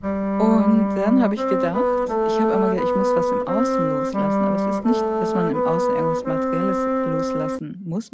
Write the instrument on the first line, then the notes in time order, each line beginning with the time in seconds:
bassoon
0.02 G3
1.35 C4
1.72 B3
2.08 A3
2.76 B3
3.46 C4
4.13 G3
4.83 A3
5.52 B3
6.24 C4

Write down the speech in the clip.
Und dann habe ich gedacht, ich habe immer gedacht, ich muss was im Außen loslassen. Aber es ist nicht, dass man im Außen irgendwas Materielles loslassen muss.